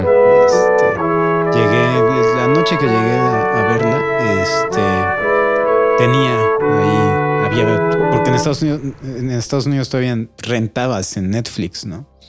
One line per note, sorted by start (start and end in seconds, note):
0.00 0.48 G#3
0.00 0.94 B3
0.00 0.49 B4
0.00 0.51 E5
0.49 0.95 F#3
0.49 0.96 A4
0.49 0.96 D5
0.95 1.89 E3
0.95 2.84 E4
0.95 1.91 G#4
0.95 1.43 C#5
1.45 1.91 D5
1.91 2.84 A3
1.91 5.19 A4
1.91 3.31 C#5
2.84 3.77 F#3
2.84 3.78 F#4
3.31 3.78 D5
3.77 4.69 C#3
3.77 4.71 E4
3.77 4.72 E5
4.69 5.16 F#3
4.69 5.18 F#4
4.69 5.65 D5
5.18 5.65 G#3
5.18 6.59 E4
5.18 6.13 B4
5.65 6.59 A3
5.65 6.59 C#5
6.15 7.54 A4
6.59 7.52 D3
6.59 7.52 F#4
6.59 8.47 B4
7.52 8.47 E3
7.52 7.99 E4
7.52 8.47 G#4
8.01 8.47 D4